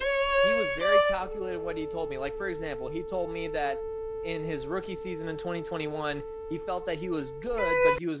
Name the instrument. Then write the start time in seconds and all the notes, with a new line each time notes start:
violin
0.00 C#5
0.80 D5
1.19 A4
7.57 B4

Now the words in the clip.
he was very calculated what he told me. Like for example, he told me that in his rookie season in 2021, he felt that he was good, but he was